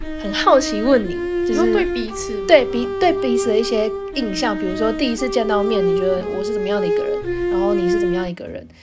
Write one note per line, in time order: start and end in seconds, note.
0.01 1.03 D#4
1.03 2.07 F4
2.09 4.13 G4
4.13 5.16 D#4
5.17 6.21 G4
6.21 7.24 G#4
7.24 8.27 F4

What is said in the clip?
很好奇问你，就是说对彼此，对彼对彼此的一些印象，比如说第一次见到面，你觉得我是怎么样的一个人，然后你是怎么样一个人，